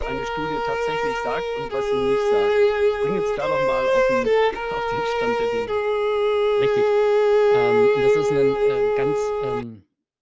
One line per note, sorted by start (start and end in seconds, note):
0.01 1.69 A#4
1.69 3.39 G#4
3.40 4.24 C5
4.24 4.52 A4
4.54 5.67 A#4
5.67 9.63 G#4